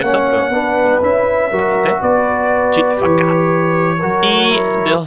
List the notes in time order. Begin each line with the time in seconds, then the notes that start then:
0.00 A#3 C#4 C#5 F#5
0.50 B3 D4 B4
1.01 C#4 E4 E5
1.50 F#3 F#4 A#4
2.01 B3 B4 D5
2.96 E3 G4 C#5
3.98 F#3 F#4 A#4
4.49 E4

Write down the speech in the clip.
eso, pero como, cálmate. Chile fuck up. Y de dos